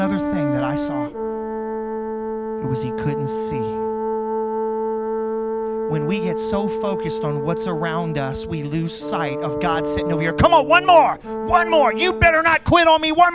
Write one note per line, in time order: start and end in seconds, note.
0.00 1.09 D4
1.12 8.99 A3
8.99 11.17 D3
11.23 12.32 A3